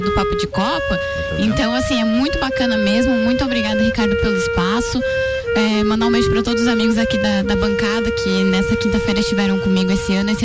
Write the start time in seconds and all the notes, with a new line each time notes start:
0.00 G#4
0.52 C#5
1.49 D#5
2.25 C#5
2.49 C5
3.46 C#5
3.69 C5
3.97 A#4
4.98 C5
5.44 A#4
5.70 G#4
5.97 G4
6.45 A#4
6.95 C5
7.44 A#4